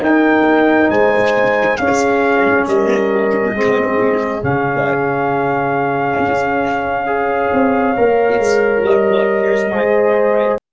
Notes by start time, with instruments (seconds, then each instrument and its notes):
0.00 tuba D#4, trombone D#4, horn A#4, trumpet G5
0.89 tuba G#3, horn C5, trumpet G#5
1.77 trombone C#4, tuba C#4, horn G#4, trumpet F5
2.66 tuba G3, horn A#4, trumpet D#5
3.54 tuba G#3, trombone C4, horn G#4
4.41 tuba C#3, trombone C#4, trumpet F5
6.18 tuba C#4
7.06 trombone G#4, horn C#5
7.52 tuba C4
7.96 tuba A#3, trombone A#4
8.38 tuba G#3
8.83 tuba G3, trumpet D#5
9.71 tuba G#3, trombone G#4, horn C5